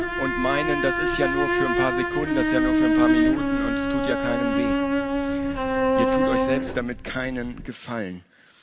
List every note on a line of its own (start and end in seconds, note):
0.00 2.22 F4
2.24 3.35 D#4
3.36 5.56 C#4
5.56 6.67 C4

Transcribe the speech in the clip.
und meinen, das ist ja nur für ein paar Sekunden, das ist ja nur für ein paar Minuten und es tut ja keinem weh. Ihr tut euch selbst damit keinen Gefallen.